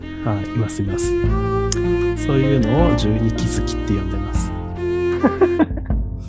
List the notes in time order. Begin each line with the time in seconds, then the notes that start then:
0.02 D#4
0.88 F4
1.29 G4
1.73 F4
2.16 D#4
2.62 D4
3.00 D#4
4.77 F4
5.20 G4
5.39 F4